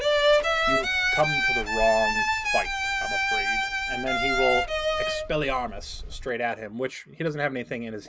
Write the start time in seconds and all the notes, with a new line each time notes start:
0.00 D5
0.43 E5
0.83 F#5
1.22 G5
1.66 A5
2.44 G#5
2.64 G5
4.06 F5
4.67 D#5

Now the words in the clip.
You've come to the wrong fight, I'm afraid. And then he will Expelliarmus straight at him, which he doesn't have anything in his